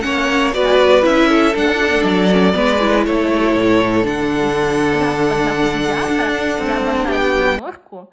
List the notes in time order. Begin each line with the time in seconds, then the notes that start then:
0.00 A#3 C#4 C#5 F#5
0.53 B3 F#4 B4 D5
1.01 C#4 E4 E5
1.28 A4
1.54 D4 F#5
2.02 F#3 D5
2.31 C#4
2.53 G#3 B3 B4
2.80 E4
3.05 A3 A4 C#5
3.55 A2
4.02 D3 D4 F#5
6.08 D4
6.58 C4
7.05 B3 G4
7.11 G5